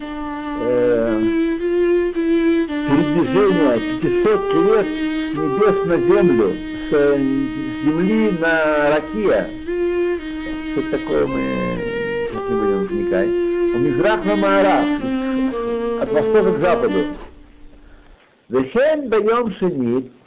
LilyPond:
\new Staff \with { instrumentName = "viola" } { \time 4/4 \tempo 4 = 112 d'2 e'4 f'4 | e'4 d'4 c'8 d'8 dis'8 f'8 | g'4 dis'4 g'4 f'4 | dis'1~ |
dis'2 f'4 dis'4~ | dis'4 c''4 ais'4 g'4 | f'2~ f'8 dis'8 d'4 | c'4 ais4 a4 ais8 d'8 | }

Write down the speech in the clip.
э, передвижения 500 лет с небес на землю, с, э, с земли на Ракия. Что это такое, мы сейчас не будем вникать. У Мизрах на Маараф, от востока к западу. Вехен даем шинит,